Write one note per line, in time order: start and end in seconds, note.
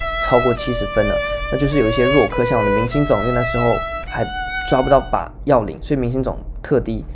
0.00 0.57 E5
0.57 1.71 D5
1.71 2.29 C#5
2.31 2.88 B4
2.90 4.06 E5
4.06 5.21 F#5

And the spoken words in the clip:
超过七十分了。那就是有一些弱科，像我的明星总，因为那时候还抓不到把要领，所以明星总特低。